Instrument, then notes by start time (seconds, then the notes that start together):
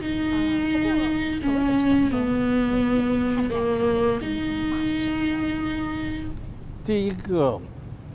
viola
0.00 D#4
1.42 C#4
2.11 B3
3.50 A#3
4.21 D#4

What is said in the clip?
呃，不过所谓的成功，你自己看待它，你的真心话是什么呢？第一个，